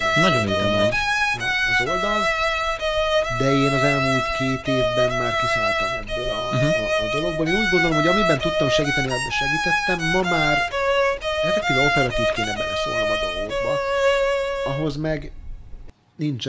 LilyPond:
\new Staff \with { instrumentName = "violin" } { \time 4/4 \tempo 4 = 129 e''4 dis''4 gis''4 fis''4 | e''2 dis''4 e''4~ | e''2 dis''4 e''4~ | e''4 dis''2. |
fis''4 e''4 dis''4 fis''8 ais''8 | gis''4. fis''8 f''4 cis''4 | dis''4 f''4 dis''8 f''16 fis''16 dis''4~ | dis''4 cis''2. | }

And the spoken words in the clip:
megy. Nagyon jól megy. A, a, az oldal. De én az elmúlt két évben már kiszálltam ebből a, uh-huh. a, a dologból. Én úgy gondolom, hogy amiben tudtam segíteni, abban segítettem. Ma már effektíve operatív kéne beleszólnom a dolgokba. Ahhoz meg nincs